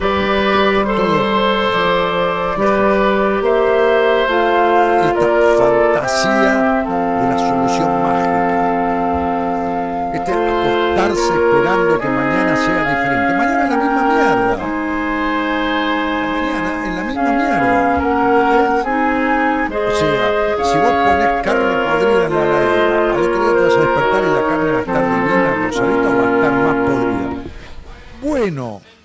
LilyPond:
<<
  \new Staff \with { instrumentName = "flute" } { \time 4/4 \tempo 4 = 70 d''4 c''4 d''2 | e''4 f''4 d''4 e''4 | f''1~ | f''4 cis''4 dis''4 f''4 |
g''4 gis''2. | f''4 fis''4 gis''4 dis''4 | f''4 cis''4 dis''4 cis''8 c''8 | cis''4 c''4 ais'2 | }
  \new Staff \with { instrumentName = "oboe" } { \time 4/4 b'4 c''2 b'4 | c''2 ais'8 a'8 g'4 | a'1 | c''4 ais'4 gis'2 |
ais'4 c''2. | gis'4 ais'4 gis'4 c''4 | cis''4 f'4 c''4 ais'4~ | ais'4 a'4 f'2 | }
  \new Staff \with { instrumentName = "clarinet" } { \time 4/4 g'4 a'2 g'4~ | g'4 f'2 c'4~ | c'1 | f'2 dis'4 cis'4~ |
cis'4 dis'2. | cis'2 dis'4 gis'4~ | gis'4 ais'4 f'2 | fis'8 dis'8 c'8 cis'16 dis'16 cis'2 | }
  \new Staff \with { instrumentName = "bassoon" } { \time 4/4 g2 f4 g4 | ais4 a4 ais4 c'4 | f1 | a4 ais4 c'4 cis'4 |
ais4 gis2. | cis'8 b8 ais4 c'4 gis4 | cis'4 c'8 ais8 a4 ais4 | dis4 f4 ais,2 | }
>>